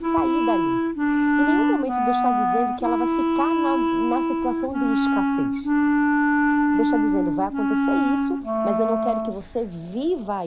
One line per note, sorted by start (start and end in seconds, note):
0.00 0.94 E4
0.94 1.85 D4
1.85 2.79 B3
2.80 4.67 E4
4.69 5.62 C#4
5.62 7.49 D4
7.49 8.42 C#4
8.42 9.35 A3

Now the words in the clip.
sair dali. Em nenhum momento Deus está dizendo que ela vai ficar na, na situação de escassez. Deus está dizendo, vai acontecer isso, mas eu não quero que você viva a